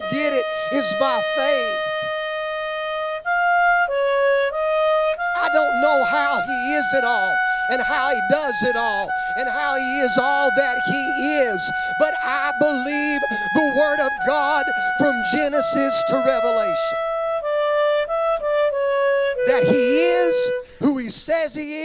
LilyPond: \new Staff \with { instrumentName = "clarinet" } { \time 4/4 \tempo 4 = 93 dis''1~ | dis''4 f''4 cis''4 dis''4 | f''2 fis''2~ | fis''4 gis''4 fis''2~ |
fis''1 | gis''2 fis''2 | e''2. d''4 | e''8 d''8 cis''4 b'2 | }